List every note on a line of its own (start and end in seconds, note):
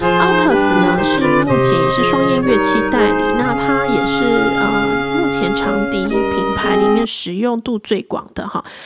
0.00 0.47 F3
0.00 0.24 F4
0.00 0.48 G#4
0.00 0.49 C5
0.26 0.49 D#4
0.47 0.71 G3
0.47 0.95 D4
0.47 1.20 G4
0.47 0.97 B4
0.74 0.97 F3
0.95 1.21 D#3
0.95 1.20 D#4
0.95 1.20 C5
1.20 1.45 D3
1.20 1.44 F4
1.20 1.44 B4
1.20 1.44 D5
1.45 1.97 C3
1.45 1.94 G4
1.45 2.45 C5
1.45 2.41 D#5
1.96 2.44 F3
1.96 2.44 G#4
2.41 2.92 G3
2.41 3.41 D#4
2.41 2.93 A#4
2.41 2.90 C#5
2.92 3.40 G#3
2.92 6.10 G#4
2.92 3.44 C5
3.40 5.60 C#3
3.40 6.58 C#4
3.40 6.09 F5
5.62 6.09 C#4
6.09 6.58 G3
6.09 6.59 A#4
6.09 7.05 D#5
6.60 7.05 G#3
6.60 7.05 C4
6.60 7.05 G#4